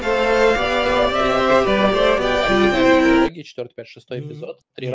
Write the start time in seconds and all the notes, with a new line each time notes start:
0.00 A3 A4 C5 F5
0.54 B3 G4 D5
1.10 C4 E5
1.36 C5
1.63 G3 B4 D5
1.94 A3 C5
2.17 B3 D5 G5
2.47 G3 F4
2.71 C4 E4 C5
3.02 A#4